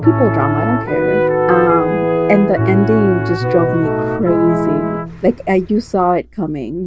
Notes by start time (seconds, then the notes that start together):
0.00 A2 C#4 E4 A4
0.83 D#3 B3 F#4 B4
1.29 A4
1.68 E3 E4 G#4
2.54 A2 C#4 F#4
3.39 B2 B3 D#4
3.79 A3
4.22 E3 G#3 E4